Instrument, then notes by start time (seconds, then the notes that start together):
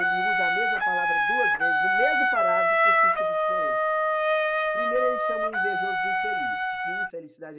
trumpet
0.00 F#5
0.79 G#5
1.59 F#5
2.35 E5
3.15 D#5
5.52 F#5